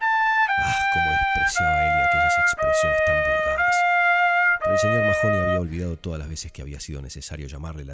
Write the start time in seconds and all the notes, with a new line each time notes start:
0.00 A5
0.48 G5
1.54 F5
2.57 D#5
3.57 F5
4.61 D#5